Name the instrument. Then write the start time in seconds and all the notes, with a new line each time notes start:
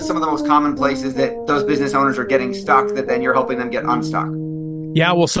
tuba
0.00 D#4
0.37 D4
0.77 C4
1.15 A#3
1.51 G#3
2.26 G3
2.66 G#3
3.06 A#3
3.79 D#3